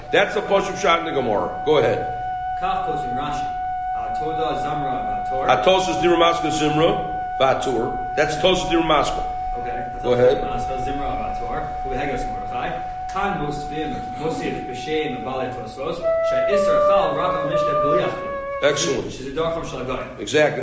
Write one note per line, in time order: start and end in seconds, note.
0.00 16.00 F#5
16.00 16.50 E5
16.50 17.00 D5
17.00 17.50 C#5
17.50 18.00 D5
18.00 19.00 C#5